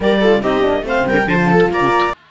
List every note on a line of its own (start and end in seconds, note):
0.00 0.42 G3
0.00 0.22 G4
0.00 0.20 A#4
0.00 0.43 D5
0.20 0.42 F4
0.20 0.41 A4
0.41 0.64 C4
0.41 0.61 D#4
0.41 0.84 G4
0.41 0.86 D#5
0.61 0.83 D4
0.68 0.82 A#3
0.82 1.03 A3
0.82 1.27 C4
0.82 1.08 C5
0.88 1.07 F5
1.07 1.26 G3
1.07 1.29 A#4
1.07 1.28 G5
1.26 1.69 F3
1.26 2.13 F4
1.26 1.50 C5
1.26 1.71 A5
1.50 1.71 A4
1.71 2.13 A#3
1.71 2.13 D5
1.71 2.13 A#5